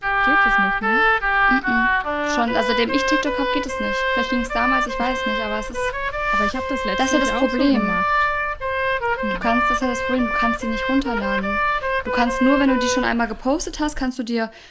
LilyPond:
\new Staff \with { instrumentName = "oboe" } { \time 4/4 \tempo 4 = 147 g'2 a'4 g'4 | fis'4 d'4 b'4 c''4 | b'4 c''2 d''4 | c''2 b'8 cis''8 d''4 |
c''2. d''4~ | d''4 c''4 ais'8 c''8 d''4 | c''4 d''4 c''4 ais'8 c''8 | d''4 c''8 b'8 c''4 b'4 | }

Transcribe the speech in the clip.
Geht es nicht mehr? Mm, -mm. Schon, also dem ich TikTok habe, geht es nicht. Vielleicht ging es damals, ich weiß nicht, aber es ist. Aber ich habe das letzte Das ist ja das Problem. So gemacht. Hm. Du kannst, das ist ja das Problem, du kannst sie nicht runterladen. Du kannst nur, wenn du die schon einmal gepostet hast, kannst du dir